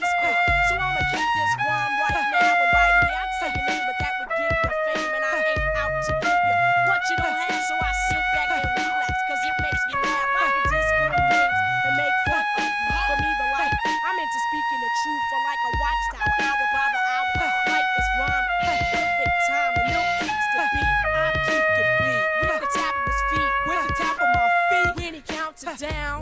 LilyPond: \new Staff \with { instrumentName = "trumpet" } { \time 4/4 \tempo 4 = 77 f''4 fis''8 ais''8 gis''4 f''4 | fis''4. e''8 dis''2 | f''4 fis''2.~ | fis''8. cis''4 dis''8 f''8 fis''4 gis''16~ |
gis''4.~ gis''16 ais''2~ ais''16~ | ais''8. gis''4 fis''2 f''16~ | f''2 gis''4 dis''4~ | dis''4 cis''2 f''4 | }